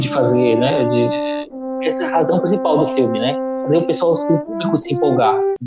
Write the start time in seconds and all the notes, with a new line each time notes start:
0.00 D4
1.50 C4
4.09 D4
4.44 E4
4.85 F4
5.21 G4